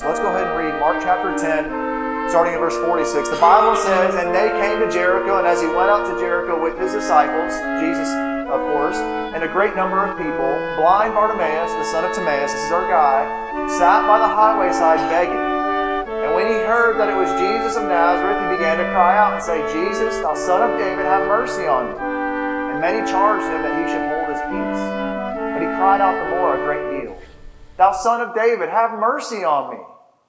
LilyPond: <<
  \new Staff \with { instrumentName = "flute" } { \time 4/4 \tempo 4 = 71 dis''4 ais'4 c''4 d''4 | dis''4 f''8 dis''8 d''2 | dis''4 e''4 fis''4 gis''4~ | gis''4 a''2.~ |
a''4 g''4 fis''4 e''4 | g''4 fis''4 e''2 | d''2 g''2 | fis''4 e''2 d''4 | }
  \new Staff \with { instrumentName = "oboe" } { \time 4/4 g'2 a'4 ais'4~ | ais'4 c''4 ais'2 | gis'2 b'4. a'8 | b'4 cis''2. |
d''4 a'4 d''4 cis''4 | e''4 d''2 cis''4 | a'2 g'4 a'4~ | a'4 b'4 a'2 | }
  \new Staff \with { instrumentName = "clarinet" } { \time 4/4 ais4 dis'2 f'4 | g'4 f'2. | dis'4 cis'4 dis'4 e'4~ | e'1 |
fis'4 e'4 fis'8 g'8 a'4~ | a'2 b'4 a'8 g'8 | fis'2 d'4 e'4~ | e'8 d'4 cis'16 b16 cis'4 fis'4 | }
  \new Staff \with { instrumentName = "bassoon" } { \time 4/4 dis4 dis'8 d'8 c'4 ais4 | a8 g8 a4 ais2 | c'4 cis'4 b8 a8 gis8 fis8 | e4 a2. |
d'4 cis'4 d'4 a4 | cis'4 d'4 g4 a4 | d2 b4 cis'4 | d'4 g4 a4 d4 | }
>>